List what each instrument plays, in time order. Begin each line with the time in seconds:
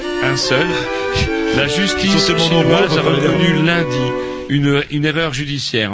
0.00 cello D4, viola F4, violin D5 A#5
0.40 cello D#4, viola F#4, violin C5 A5
0.66 violin B4
0.82 cello E4, viola G4, violin G5
1.06 cello B3
1.13 cello E4
1.24 cello C#4, viola E4, violin A4
1.63 cello D4, viola A4, violin D5 F#5
1.86 viola F#4
2.06 cello G3, viola G4, violin B4 E5
2.26 cello A3
2.47 cello B3, viola F#4, violin D5
2.86 cello E3, viola G4, violin C#5
3.25 cello F#3, viola F#4, violin A#4
3.49 viola E4
3.67 cello B2, viola D4, violin F#4 B4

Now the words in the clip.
Un seul. La justice chinoise a reconnu lundi une, une erreur judiciaire.